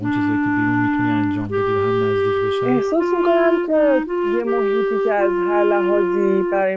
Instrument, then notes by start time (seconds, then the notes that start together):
clarinet
0.00 D4
1.49 G4
2.97 F4
3.69 D#4
4.05 F4
4.43 G4
5.17 F4